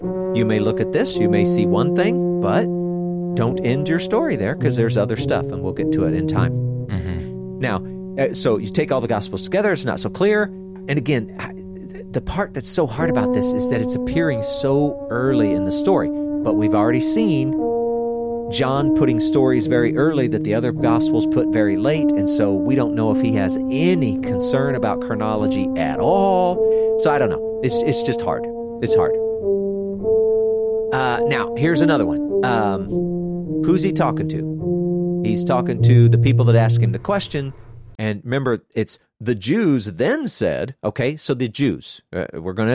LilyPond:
\new Staff \with { instrumentName = "tuba" } { \time 4/4 \tempo 4 = 52 fis4 f2 fis4 | b,8 cis8 dis8 b,8 fis2~ | fis2.~ fis16 b8.~ | b16 cis'4 d'4 dis'4 ais8.~ |
ais16 dis'8. dis4 dis'4 d'4 | c'4 b4 c'8 ais8 a4 | ais4 a8 g8 a4 ais8 d'8 | g8 f8 dis4 f4 ais,4 | }